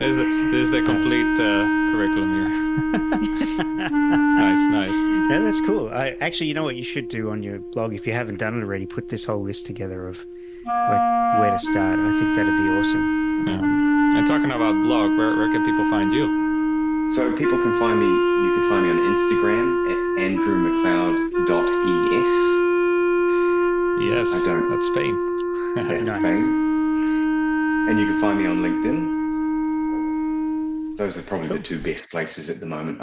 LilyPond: \new Staff \with { instrumentName = "clarinet" } { \time 4/4 \tempo 4 = 62 dis'1 | d'4 dis'4 f'2~ | f'2. ais4 | dis'2 d'4 dis'4~ |
dis'2 f'2~ | f'4 e'4 f'2~ | f'2. dis'4~ | dis'1 | }